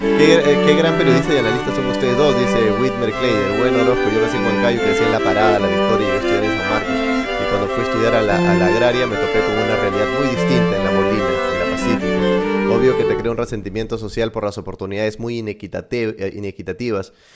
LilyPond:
<<
  \new Staff \with { instrumentName = "violin" } { \time 4/4 \tempo 4 = 145 a'4 d''4 e''4 fis''4 | d''2.~ d''8 e''8~ | e''4 f''8 g''2 f''8~ | f''8 e''4 d''4 e''8 f''8 g''8~ |
g''8 f''2 e''4. | a''4. g''8 f''2 | e''4 d''2 e''4~ | e''4 d''8 c''8 ais'4 a'4 | }
  \new Staff \with { instrumentName = "violin" } { \time 4/4 e'4 a'4 g'4 fis'4 | b'2.~ b'8 c''8~ | c''8 g'4. a'8 b'4 a'8~ | a'8 g'8 a'8 b'4 c''8 d''8 e''8~ |
e''4. d''4 c''4.~ | c''2 d''2 | c''2 b'4 c''4~ | c''8 b'8 a'4. g'4 fis'8 | }
  \new Staff \with { instrumentName = "viola" } { \time 4/4 cis'4 d'4. cis'8 d'4~ | d'4 g'2.~ | g'8 c'4 d'2 c'8 | d'8 e'8 f'8 g'4. f'8 e'8 |
d'8 c'4 g'2~ g'8 | f'4. g'8 a'4 g'4~ | g'4 a'4 g'2 | c'4 d'2. | }
  \new Staff \with { instrumentName = "cello" } { \time 4/4 g4 fis4 e4 d4 | g2.~ g8 c8~ | c8 c'4 b8 a8 g4 a8 | b8 c'4 g4 c'4. |
b8 a4 b4 c'4. | f4 f'8 e'8 d'8 c'8 b4 | c'4 f4 g4 c'8 b8 | a8 g8 fis4 g4 d4 | }
>>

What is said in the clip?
¿Qué, eh, qué gran periodista y analista son ustedes dos? Dice Whitmer Kleider. Bueno, Orozco, yo nací en Huancayo, crecí en La Parada, La Victoria y llegué a estudiar en San Marcos. Y cuando fui a estudiar a la, agraria me topé con una realidad muy distinta en La Molina, en la Pacífico. Obvio que te crea un resentimiento social por las oportunidades muy eh, inequitativas.